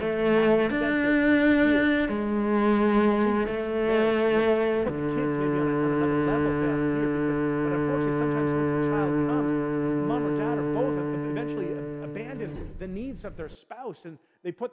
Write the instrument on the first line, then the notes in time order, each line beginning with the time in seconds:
cello
0.00 A3
0.70 D4
2.08 G#3
3.47 A3
4.88 D3